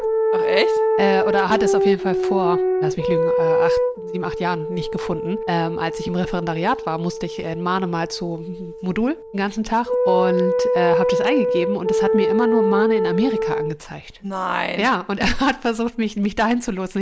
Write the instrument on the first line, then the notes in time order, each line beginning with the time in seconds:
horn
0.00 A4
1.48 G4
1.98 F#4
2.98 B4
3.95 A4
9.85 B4
11.82 A4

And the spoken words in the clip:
Ach echt? Äh, oder hat es auf jeden Fall vor, lass mich lügen, äh, acht, sieben, acht Jahren nicht gefunden. Ähm, als ich im Referendariat war, musste ich in Mahne mal zu Modul den ganzen Tag und äh, habe das eingegeben und es hat mir immer nur Mahne in Amerika angezeigt. Nein. Ja, und er hat versucht, mich, mich dahin zu lotsen.